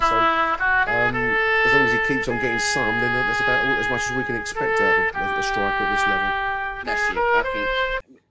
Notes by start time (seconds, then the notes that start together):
0.00 E4
0.59 F#4
0.86 G#4
1.12 A4
2.28 G#4
4.55 A4
5.13 G4
6.85 G#4
7.15 A#4
7.43 C5